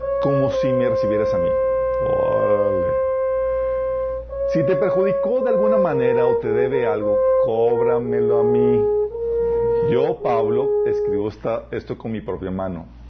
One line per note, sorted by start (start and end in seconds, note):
0.00 0.52 C#5
0.52 4.27 C5
4.29 5.36 C#5
5.37 5.89 C5
5.89 6.43 A#4
6.43 6.70 G#4
6.71 6.98 A#4
6.98 7.51 C5
7.53 8.03 A#4
8.03 9.10 G#4
9.10 10.17 A#4
10.20 11.27 G#4